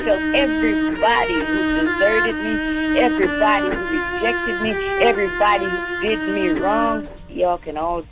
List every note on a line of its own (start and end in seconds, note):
0.00 0.94 D#4
0.95 1.40 A#4
1.40 1.86 D#4
1.86 2.29 F4
2.29 3.22 D#4
3.25 3.71 D4
3.75 4.68 F4
4.69 5.14 G4
5.14 6.08 F4
6.09 6.56 D#4
6.58 7.05 D4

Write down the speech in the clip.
felt everybody who deserted me, everybody who rejected me, everybody who did me wrong, y'all can all